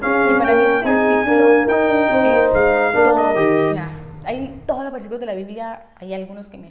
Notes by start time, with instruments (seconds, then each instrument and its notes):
0.00 trombone C#4, tuba C#4, horn G#4, trumpet F5
0.23 tuba C4
0.42 tuba A#3, horn A#4, trumpet G5
0.84 tuba C4, trombone D#4, horn G#4, trumpet G#5
1.24 trombone A#3, tuba D4, horn A#4
1.67 tuba D#4, trombone D#4, trumpet G5
1.87 tuba D4
2.10 tuba C4, horn C5
2.31 tuba A#3
2.52 tuba G#3, trumpet F5
2.93 tuba A#3, trombone D4, horn A#4
3.16 trumpet D#5
3.35 tuba D#3, trombone G4